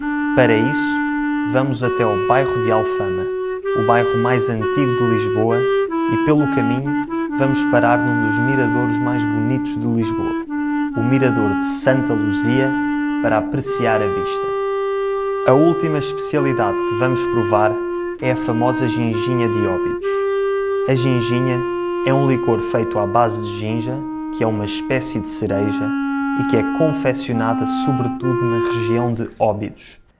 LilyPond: \new Staff \with { instrumentName = "clarinet" } { \time 4/4 \tempo 4 = 66 d'2 fis'2 | g'4 fis'4 g'8 e'8 cis'8 d'16 e'16 | d'2. e'8 d'8 | cis'4 d'2 g'4~ |
g'2 f'2 | dis'4 f'4 g'4 f'4~ | f'2 dis'2 | cis'2 c'4 f'4 | }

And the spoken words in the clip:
Para isso, vamos até ao bairro de Alfama, o bairro mais antigo de Lisboa, e pelo caminho vamos parar num dos miradouros mais bonitos de Lisboa, o Mirador de Santa Luzia, para apreciar a vista. A última especialidade que vamos provar é a famosa ginginha de Óbidos. A ginginha é um licor feito à base de ginja, que é uma espécie de cereja e que é confeccionada sobretudo na região de Óbidos,